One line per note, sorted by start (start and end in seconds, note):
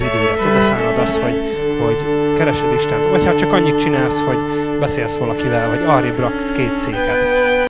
0.00 0.39 A3
0.00 0.76 A4
0.00 0.36 C#5
0.00 1.54 E5
0.37 0.75 G3
0.37 0.76 B4
0.75 1.52 A3
0.75 1.53 C#4
0.75 6.92 A4
1.53 5.37 D3
1.53 7.67 D4
1.53 6.91 F#5
5.37 6.13 D4
6.16 6.93 C#4
6.91 7.67 B3
6.91 7.67 B4
6.91 7.67 G5